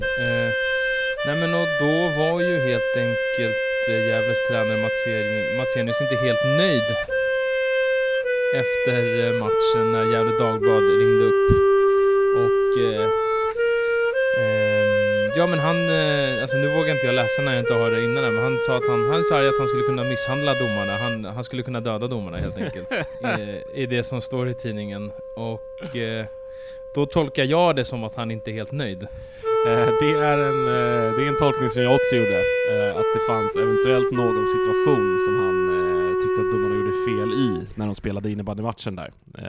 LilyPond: \new Staff \with { instrumentName = "clarinet" } { \time 4/4 \tempo 4 = 51 c''4 d''4 c''2~ | c''4 d''4 c''4 b'4 | a'4 g'2 a'8 ais'8 | c''4 cis''4 c''4 ais'4 |
gis'4 cis''4 c''2~ | c''1~ | c''4 a'2 b'4 | a'8 g'8 fis'2. | }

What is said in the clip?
Eh, nej men och då var ju helt enkelt eh, Gävles tränare Matsenius inte helt nöjd efter eh, matchen när Gävle Dagblad ringde upp. Och eh, ehm, ja men han, eh, alltså nu vågar inte jag läsa när jag inte har det innan här, men han sa att han, han sa att han skulle kunna misshandla domarna, han, han skulle kunna döda domarna helt enkelt. i, I det som står i tidningen. Och eh, då tolkar jag det som att han inte är helt nöjd. Eh, det, är en, eh, det är en tolkning som jag också gjorde, eh, att det fanns eventuellt någon situation som han tyckte att domarna gjorde fel i när de spelade innebandymatchen där